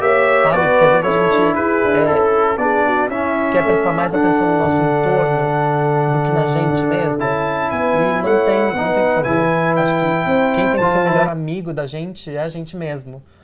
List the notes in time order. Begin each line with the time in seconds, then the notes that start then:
0.00 A#3 G4 C#5 E5
0.52 B3 F#4 B4 D5
1.02 C#4 E4 A4 C#5
1.31 D4
1.54 E4 G#4 B4
1.83 D4
2.06 C#4 A4
2.57 B3 D4 G#4 D5
2.86 F#4
3.07 C#4 E4 E5
3.63 A3 A4
4.11 D4 F#5
4.63 D3
6.69 D4
7.19 C#4 E4 A5
7.70 B3 B4 G#5
8.21 A3 C#5 F#5
8.73 B3 D#4 B4
9.23 E3 E4 G#5
9.76 G5
10.25 C4 C5
10.77 F3 F4 A5
11.05 E4